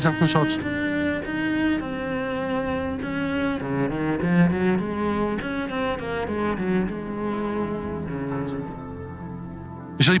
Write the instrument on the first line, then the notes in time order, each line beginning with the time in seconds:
cello
0.00 D#4
0.62 D4
1.25 D#4
1.80 C4
3.02 C#4
3.60 C#3
3.89 D#3
4.22 F3
4.50 F#3
4.78 G#3
5.41 C#4
5.69 C4
5.98 A#3
6.27 G#3
6.57 F#3
6.87 G#3
8.06 C#3